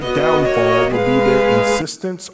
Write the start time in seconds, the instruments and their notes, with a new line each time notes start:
0.00 cello B3, viola F#4, violin D#5
0.45 cello A#3, violin C#5
0.90 cello G#3, viola G#4, violin B4 F5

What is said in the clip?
downfall will be their insistence